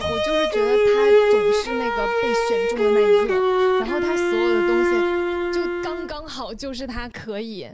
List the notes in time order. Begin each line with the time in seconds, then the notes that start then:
0.00 D#5
0.52 G#4
1.65 A#4
2.77 G#4
3.29 F#4
3.87 F4